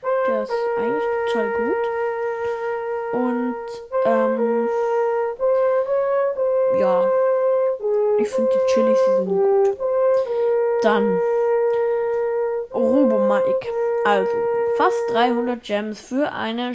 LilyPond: \new Staff \with { instrumentName = "horn" } { \time 4/4 \tempo 4 = 123 c''4 ais'2.~ | ais'1 | c''4 ais'2 c''4 | cis''4 c''2. |
gis'4 c''2 g'4 | c''4 ais'2.~ | ais'2 c''2 | ais'1 | }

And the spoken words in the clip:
Der ist eigentlich total gut. Und, ähm, ja, ich finde die Chilis, die sind gut. Dann Robo Mike. Also, fast 300 Gems für einen